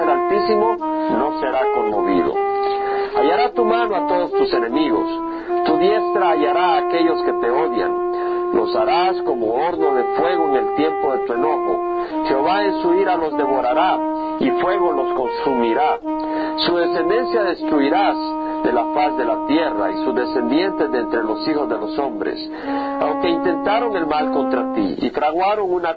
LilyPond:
\new Staff \with { instrumentName = "saxophone" } { \time 4/4 \tempo 4 = 77 f'4 dis'4 gis'8 f'8 g'4 | gis'8 f'8 d'8 g'16 f'16 e'4 f'4~ | f'1~ | f'8 g'2 f'4 dis'8~ |
dis'4 d'8 dis'4 f'4 ais'8~ | ais'8 dis'4 f'4 dis'4.~ | dis'1~ | dis'4 cis'2 c'4 | }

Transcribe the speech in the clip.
del Altísimo no será conmovido. Hallará tu mano a todos tus enemigos, tu diestra hallará a aquellos que te odian. Los harás como horno de fuego en el tiempo de tu enojo. Jehová en su ira los devorará y fuego los consumirá. Su descendencia destruirás de la faz de la tierra y sus descendientes de entre los hijos de los hombres. Aunque intentaron el mal contra ti y fraguaron una